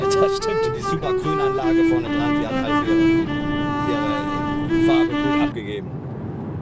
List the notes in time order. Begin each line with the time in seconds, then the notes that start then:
0.00 G4
0.41 A4
0.82 G4
1.03 F#4
1.24 G4
1.62 E4
2.06 D4
2.47 C4
2.66 D4
2.84 E4
3.27 D4
4.68 E4
5.10 D4